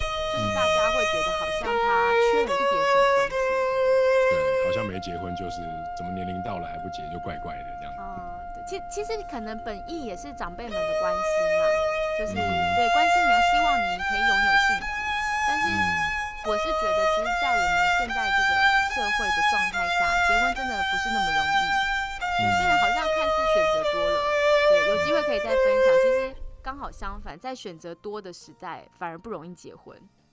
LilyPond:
\new Staff \with { instrumentName = "violin" } { \time 4/4 \tempo 4 = 73 dis''2 ais'4 cis''4 | c''2 f''2~ | f''1~ | f''4 dis''2 f''4~ |
f''4 g''4 gis''2 | dis''4 f''4 g''4 gis''4 | f''4 g''2 f''4 | dis''4 d''2 c''4 | }